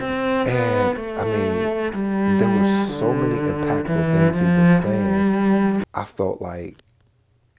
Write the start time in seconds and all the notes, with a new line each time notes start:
0.00 C4
0.49 B3
0.95 A3
1.93 G3
2.88 D3
3.87 E3
4.33 F3
4.82 G3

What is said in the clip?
and I mean, there were so many impactful things he was saying. I felt like